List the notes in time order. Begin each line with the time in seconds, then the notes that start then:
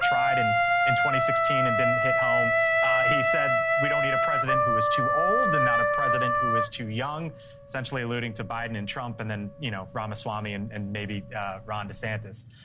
0.00 F5
1.11 E5
4.47 D5
6.68 C#5